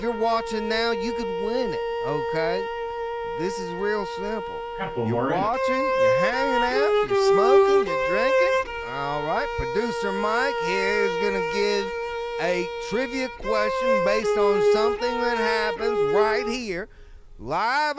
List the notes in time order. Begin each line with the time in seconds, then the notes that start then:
0.00 A#4
5.53 C5
6.31 A#4
6.72 G#4
7.08 G4
7.86 C5
8.65 A#4
13.43 C5
14.22 G#4
14.98 A#4
15.79 G#4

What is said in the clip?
you're watching now, you could win it. Okay, this is real simple. You're more in it. watching, you're hanging out, you're smoking, you're drinking. All right, producer Mike here is to give a trivia question based on something that happens right here, live